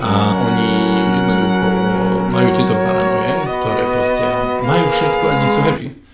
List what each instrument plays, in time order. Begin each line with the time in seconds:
0.00 cello F#3, saxophone C#4 A#4, violin F#5
2.32 saxophone F#4, violin C#5
3.46 cello B3, saxophone B4, violin D#5
4.62 cello A#3, saxophone G#4, violin F5
5.20 cello G#3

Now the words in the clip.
a oni jednoducho majú tieto paranoje, ktoré proste majú všetko a nie sú happy.